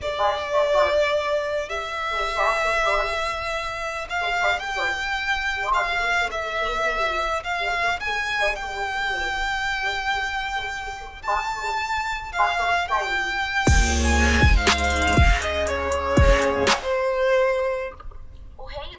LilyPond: \new Staff \with { instrumentName = "violin" } { \time 4/4 \tempo 4 = 107 d''2. e''4~ | e''2.~ e''16 f''8.~ | f''16 g''2 f''4 e''8.~ | e''4~ e''16 f''4 gis''4 g''8.~ |
g''1 | a''2 f''4 g''4~ | g''4 gis''4 f''4. dis''8 | cis''2 c''2 | }